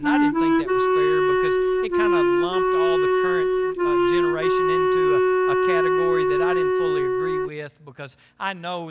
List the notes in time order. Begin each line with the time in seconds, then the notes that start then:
0.00 D4
0.31 E4
0.64 F#4
1.88 F4
2.48 F#4
3.75 F4
4.38 F#4